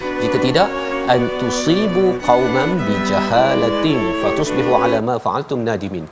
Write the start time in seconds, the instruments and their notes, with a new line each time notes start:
0.00 cello B3, viola D4, violin F#4 B4
0.55 cello A#3, viola C#4, violin C#5
1.09 cello B3, viola B3, violin D5
1.66 cello B2
2.19 cello B3, viola D4, violin B4 F#5
2.76 cello G3, viola B3, violin E5
3.33 cello G#3, viola E4, violin D5
3.86 cello A3, violin A4 C#5
4.19 violin G4
4.45 viola D4, violin F#4 B4
4.74 viola C#4